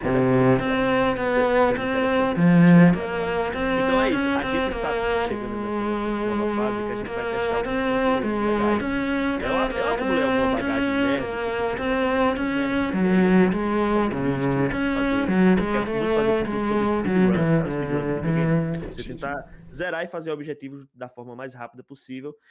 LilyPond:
\new Staff \with { instrumentName = "cello" } { \time 4/4 \tempo 4 = 102 c4 c'4 b4 c'4 | f4 ais4 c'4 cis'8 c'8 | ais4 gis2. | ais4 c'4 gis4 cis'4 |
c'8 ais8 c'4 cis'4 ais4 | c'4 cis'4 fis4 gis4 | cis4 cis'4 fis8 gis8 a4 | gis4 fis8 e8 d4 e4 | }